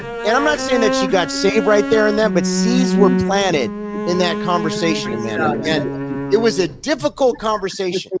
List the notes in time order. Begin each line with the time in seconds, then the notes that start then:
0.00 A#3
0.56 C4
1.10 C#4
2.22 F#3
3.31 G#3
5.56 C#3